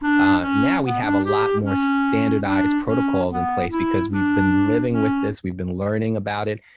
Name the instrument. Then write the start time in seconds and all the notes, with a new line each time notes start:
clarinet
0.01 D4
0.40 C#4
0.83 B3
1.03 D4
1.23 G4
1.62 C#4
2.44 D4
2.84 C#4
3.30 B3
3.69 E4
4.10 D4
4.89 C#4